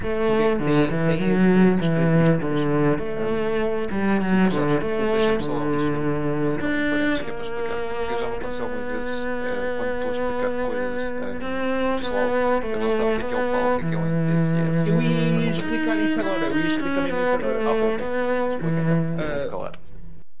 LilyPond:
\new Staff \with { instrumentName = "cello" } { \time 4/4 \tempo 4 = 100 a4 d8 e8 fis4 e4 | d4 a4. g8 fis8 d8 | a4 d2 d'4 | ais2 b2~ |
b2. c'4 | b4 a4 b4 e4~ | e2 dis'4 e'8 dis'8 | cis'8 b8 a4 b4 e4 | }